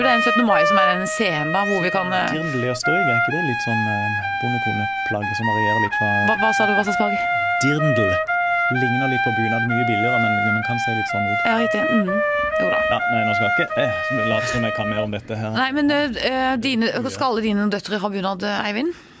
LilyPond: \new Staff \with { instrumentName = "trumpet" } { \time 4/4 \tempo 4 = 127 dis''4 d''4 dis''2~ | dis''2 f''4 gis''4~ | gis''4 g''2 gis''8 ais''8~ | ais''8 gis''4 g''4 f''4.~ |
f''8 dis''4 f''4 g''4.~ | g''8 f''2 g''4 f''8~ | f''8 dis''4 d''4 dis''4 f''8~ | f''4 dis''2. | }